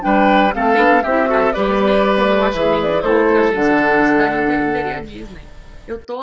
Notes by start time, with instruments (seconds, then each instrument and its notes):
0.00 bassoon G3, clarinet D4, oboe B4, flute G5
0.53 bassoon A3, clarinet C4, oboe A4, flute F5
0.75 bassoon B3, clarinet D4
1.02 bassoon C4, clarinet E4, oboe G4, flute E5
1.25 clarinet F#4, oboe A4
1.52 bassoon G3, clarinet G4, oboe B4, flute D5
2.53 bassoon E3, clarinet G#4, flute E5
2.81 flute D5
3.02 bassoon A3, clarinet E4, oboe A4, flute C5
3.52 bassoon D3, clarinet D4, flute F#5